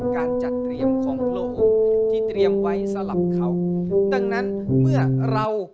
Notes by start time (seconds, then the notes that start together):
0.00 B3
0.79 C4
1.17 B3
1.57 A3
2.34 G3
3.12 F3
3.90 G3
4.68 C3